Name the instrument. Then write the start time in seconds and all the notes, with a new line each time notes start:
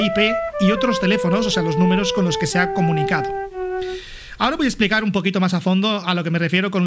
flute
0.00 E5
0.52 D5
0.76 C5
1.00 B4
1.52 A4
1.99 B4
2.25 A4
2.51 G4
3.49 F#4